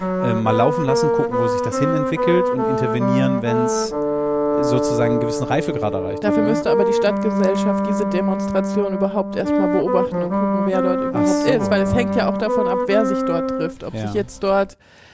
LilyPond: \new Staff \with { instrumentName = "bassoon" } { \time 4/4 \tempo 4 = 140 fis4 b4 ais4 b4 | c'4 b4 a4 g4 | a4 d2.~ | d2~ d8 d'4 ais8~ |
ais8 g2.~ g8~ | g2 d'4 b8 f8 | g4 c'4 d'4 g4~ | g4 b4 c'2 | }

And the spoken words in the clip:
äh, mal laufen lassen, gucken, wo sich das hin entwickelt und intervenieren, wenn es sozusagen einen gewissen Reifegrad erreicht Dafür hat, müsste aber die Stadtgesellschaft diese Demonstration überhaupt erstmal beobachten und gucken, wer dort überhaupt so, ist, weil es oh. hängt ja auch davon ab, wer sich dort trifft. Ob ja. sich jetzt dort